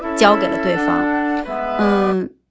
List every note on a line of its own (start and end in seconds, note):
0.00 0.74 C#4
0.00 0.71 E4
0.00 1.44 A4
0.00 0.71 E5
0.71 1.42 D4
0.71 1.46 D4
0.71 1.44 F#5
1.44 2.13 G#3
1.44 2.13 B3
1.44 2.13 B4
1.44 1.80 E5
1.80 2.13 D5